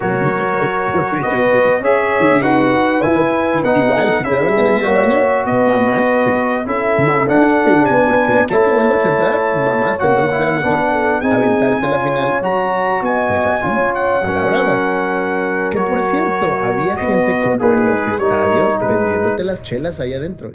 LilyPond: <<
  \new Staff \with { instrumentName = "trumpet" } { \time 4/4 \tempo 4 = 99 cis''2 dis''4 e''4 | fis''4 gis''4 fis''4 e''4~ | e''4 dis''2 e''4 | fis''4 gis''4 a''2~ |
a''8 fis''2 gis''4.~ | gis''8 ais''4 gis''4. fis''4~ | fis''2 cis''2 | dis''4 b'4 cis''4 b'4 | }
  \new Staff \with { instrumentName = "horn" } { \time 4/4 ais'2 b'4 cis''4 | b'2~ b'8 a'8 gis'4 | cis''4 b'2 a'4~ | a'4 b'4 cis''2~ |
cis''4. b'8 a'8 gis'4 cis''8~ | cis''4. dis''4 cis''4 ais'8~ | ais'1 | b'4 dis'4 ais'4 gis'4 | }
  \new Staff \with { instrumentName = "trombone" } { \time 4/4 fis'2. gis'4 | fis'4 e'4 dis'4 e'4 | fis'2. e'4 | d'2 e'2~ |
e'8 fis'8 e'8 d'4 dis'4 f'8~ | f'8 fis'2 f'4 cis'8~ | cis'2 fis'2~ | fis'4 gis'4 dis'2 | }
  \new Staff \with { instrumentName = "tuba" } { \time 4/4 fis2 b4 cis'4 | dis'4 e'4 b4 cis'8 b8 | ais4 b2 cis'4 | d'4 b4 a2~ |
a8 ais4 b4 c'4 cis'8~ | cis'8 fis4 b4 cis'4 fis8~ | fis1 | b4 ais8 gis8 g4 gis4 | }
>>